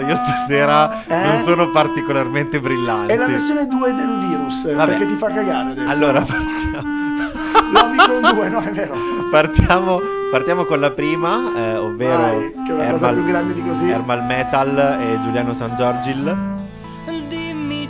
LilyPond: \new Staff \with { instrumentName = "clarinet" } { \time 4/4 \tempo 4 = 115 b4 a4 e'2~ | e'4 f'4 d'4 c'4~ | c'4 d'4 c'4 d'4 | dis'4 d'4 dis'2~ |
dis'4 f'4 dis'8 f'8 g'4~ | g'4 f'2 e'4 | c'4 d'4 c'4 b4 | c'2 b4 g4 | }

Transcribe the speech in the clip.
io stasera Eh? non sono particolarmente brillanti. è la versione 2 del virus Vabbè. perché ti fa cagare adesso. Allora, partiamo, l'Omicron 2, no, è vero. partiamo, partiamo con la prima, eh, ovvero Vai, che è una cosa più grande di così. Ermal Metal e Giuliano San Giorgil. Dimmi